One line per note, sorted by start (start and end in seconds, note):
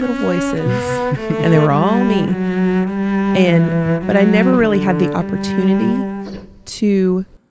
0.00 0.57 C#4
0.57 1.15 B3
1.16 1.69 A3
1.69 2.27 G3
2.31 2.87 F#3
2.87 3.45 G3
3.45 4.01 E3
4.01 4.59 F#3
4.60 5.18 D3
5.18 6.33 G3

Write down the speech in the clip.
little voices, and they were all me. And but I never really had the opportunity to